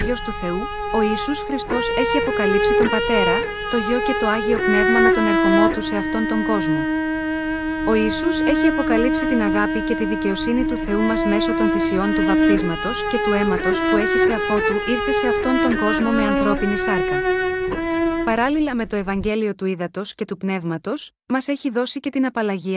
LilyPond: \new Staff \with { instrumentName = "cello" } { \time 4/4 \tempo 4 = 105 gis'2. ais'4 | gis'4 ais'4 gis'2 | fis'4 e'4 dis'2~ | dis'1~ |
dis'2. e'4~ | e'4 dis'4 gis'4.~ gis'16 fis'16 | e'8 fis'8 gis'8 a'16 gis'4~ gis'16 e'8 dis'8 | cis'4 fis'2 e'4 | }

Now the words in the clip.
γιος του Θεού, ο Ισού Χριστός έχει αποκαλύψει τον Πατέρα, το Γιο και το Άγιο Πνεύμα με τον ερχομό του σε αυτόν τον κόσμο. Ο Ιησούς έχει αποκαλύψει την αγάπη και τη δικαιοσύνη του Θεού μας μέσω των θυσιών του βαπτίσματος και του αίματος που έχει σε αφότου ήρθε σε αυτόν τον κόσμο με ανθρώπινη σάρκα. Παράλληλα με το Ευαγγέλιο του Ήδατος και του Πνεύματος, μας έχει δώσει και την απαλλαγή